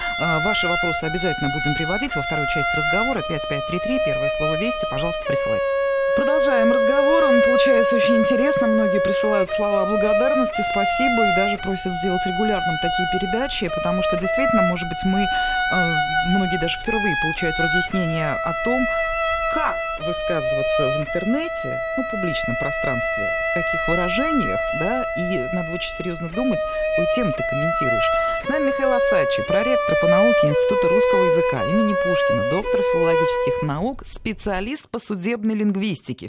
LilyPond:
\new Staff \with { instrumentName = "violin" } { \time 4/4 \tempo 4 = 57 f''4 fis''4 f''4 dis''4~ | dis''4 cis''2.~ | cis''4 dis''4 f''4 fis''4~ | fis''4 dis''8 e''8 fis''2 |
gis''8 fis''8 e''2 dis''4 | e''1~ | e''4 dis''4 e''4 cis''4 | d''4 b'4 cis''4 b'4 | }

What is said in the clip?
А, ваши вопросы обязательно будем приводить во второй части разговора. 5533, первое слово «Вести», пожалуйста, присылайте. Продолжаем разговор. Он получается очень интересно. Многие присылают слова благодарности, спасибо и даже просят сделать регулярным такие передачи, потому что действительно, может быть, мы, а, многие даже впервые получают разъяснение о том, как высказываться в интернете, ну, публичном пространстве, в каких выражениях, да, и надо очень серьезно думать, какую тему ты комментируешь. С нами Михаил Асачи, проректор по науке Института русского языка имени Пушкина, доктор филологических наук, специалист по судебной лингвистике.